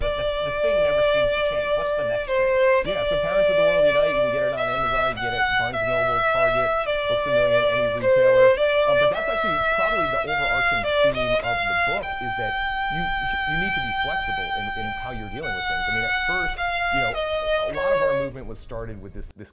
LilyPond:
\new Staff \with { instrumentName = "violin" } { \time 4/4 \tempo 4 = 105 d''1 | c''4 d''2. | e''4 fis''4 e''2 | d''2 c''4 d''4 |
e''2 f''4 d''8 dis''8 | f''4 g''2.~ | g''2. fis''4~ | fis''4 f''4 dis''4 cis''4 | }